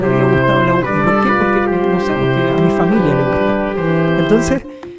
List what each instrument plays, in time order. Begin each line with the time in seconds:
0.00 double bass C3, horn E4, trumpet G4, oboe C5
0.42 trumpet C5
0.82 double bass G3, horn D4, trumpet B4, oboe D5
1.05 trumpet A4
1.24 horn F4, trumpet B4
1.66 trumpet G4, oboe C5
2.10 double bass C3, horn E4
2.49 double bass G3
2.93 double bass F3, horn D4, oboe B4
3.35 double bass G3
3.75 double bass E3, horn E4, oboe C5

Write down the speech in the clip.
le había gustado la U. ¿Y por qué? Porque, no sé, porque a mi familia le gustaba. Entonces,